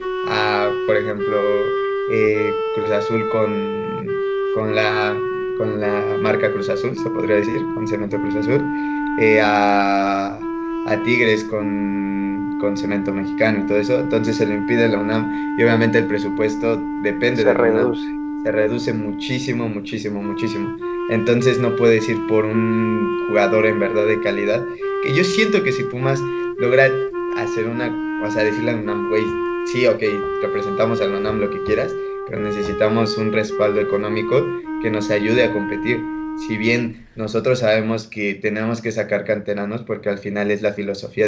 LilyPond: \new Staff \with { instrumentName = "clarinet" } { \time 4/4 \tempo 4 = 52 fis'4 g'4 a'4. g'8 | fis'4 g'4 e'4 d'4~ | d'4 e'4 d'2~ | d'1~ |
d'4. e'8 f'8 g'8 e'8 f'8~ | f'4. g'4 f'8 g'8 f'8 | dis'4 f'4 g'2 | gis'4 g'8 f'8 dis'2 | }